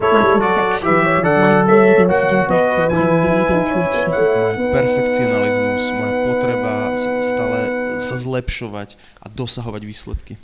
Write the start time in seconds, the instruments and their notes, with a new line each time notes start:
0.00 tuba A3, trombone E4, horn A4, trumpet C#5
0.22 tuba G3
0.39 tuba F#3, trombone F#4, trumpet D5
0.82 tuba E3, trombone G4, horn B4, trumpet E5
1.03 horn C#5
1.22 tuba D3, trombone A4, horn D5, trumpet F#5
1.67 tuba A3, horn C#5, trumpet E5
2.08 tuba A#3, trombone F#4, trumpet F#5
2.47 tuba B3, horn B4, trumpet D#5
2.89 tuba E3, trombone E4, trumpet G#5
3.28 tuba E4
3.51 tuba D#4
3.68 tuba C#4, horn C#5
3.94 tuba B3
4.11 tuba A3, trumpet F#5
4.54 tuba B3, trombone D#4, horn B4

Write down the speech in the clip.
My perfectionism, my needing to do better, my needing to achieve. Môj perfekcionalizmus, moja potreba stále sa zlepšovať a dosahovať výsledky.